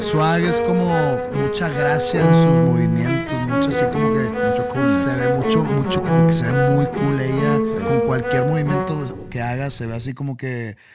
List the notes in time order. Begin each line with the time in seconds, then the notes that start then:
0.00 G#3
0.45 A#3
0.89 B3
1.33 G#3
1.73 B3
2.19 E3
3.05 E4
3.26 D#4
3.48 C#4
3.71 B3
3.93 A3
4.33 B3
4.74 C#4
5.18 B3
5.43 A3
5.65 G#3
5.84 F#3
6.06 E3
6.51 B3
6.96 G#3
7.37 A3
7.80 A#3
8.22 B3
8.66 F#3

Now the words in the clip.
Swag es como mucha gracia en sus movimientos, mucho así como que. Mucho coolness. Se ve mucho, mucho, que se ve muy cool ella. Sí. Con cualquier movimiento que haga, se ve así como que